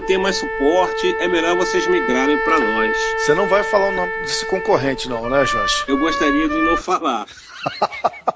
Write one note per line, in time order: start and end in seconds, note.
0.00 5.22 A4
5.22 5.86 D5
5.86 6.48 C#5
6.48 6.81 D5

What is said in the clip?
tem mais suporte, é melhor vocês migrarem para nós. Você não vai falar o nome desse concorrente, não, né, Jorge? Eu gostaria de não falar.